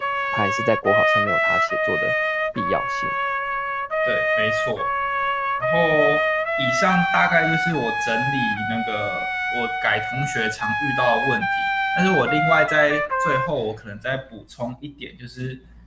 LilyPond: \new Staff \with { instrumentName = "trumpet" } { \time 4/4 \tempo 4 = 142 cis''2 dis''4 e''4 | dis''2 cis''2~ | cis''4~ cis''16 dis''2 cis''8.~ | cis''4~ cis''16 dis''2 e''8.~ |
e''16 g''4 fis''4 gis''4.~ gis''16~ | gis''16 fis''2.~ fis''8.~ | fis''4 gis''2 g''4~ | g''4 f''4 e''8 d''8 c''4 | }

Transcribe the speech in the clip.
他还是在国考上面有他写作的必要性。对，没错。然后以上大概就是我整理那个。我改同学常遇到的问题，但是我另外在最后，我可能再补充一点，就是